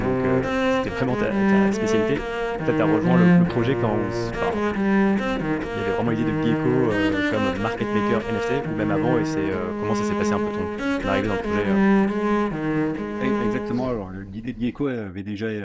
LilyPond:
\new Staff \with { instrumentName = "cello" } { \time 4/4 \tempo 4 = 139 c4 c'4 ais8 gis8 g4 | a4 ais4 dis4 f4 | ais,2 ais8 gis8 g4 | c'8 dis8 ais4 dis2 |
dis'8 d'8 c'8 ais8 gis4 ais4 | dis2 gis2~ | gis4 cis'8 c'8 ais8 gis8 g4 | gis4 dis4 gis2 | }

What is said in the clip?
donc c'était vraiment ta, ta spécialité. Tu as rejoint le, projet quand, il y avait vraiment l'idée de Gecko euh, comme market maker NFT ou même avant et c'est euh, comment ça s'est passé un peu ton, arrivée dans le projet euh? Exactement. Alors l'idée de Gecko avait déjà